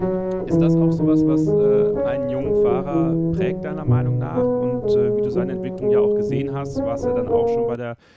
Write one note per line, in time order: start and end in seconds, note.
0.00 0.44 F#3
0.49 0.98 E3
0.98 1.46 D#3
1.46 1.94 G#3
1.95 2.43 C#4
2.43 2.68 G#3
2.68 2.90 F#3
2.90 3.36 E3
3.36 3.84 F#3
3.87 4.34 B2
4.34 4.82 B3
4.82 5.30 G#3
5.34 5.81 F#3
5.81 6.28 G#3
6.28 6.75 C#3
6.75 6.99 C#4
7.02 7.26 B3
7.29 7.75 A#3